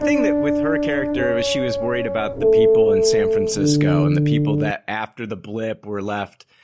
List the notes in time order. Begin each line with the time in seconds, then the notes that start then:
0.00 D4
1.17 C#4
2.39 A3
3.56 D3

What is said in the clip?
thing that with her character was she was worried about the people in San Francisco and the people that after the blip were left,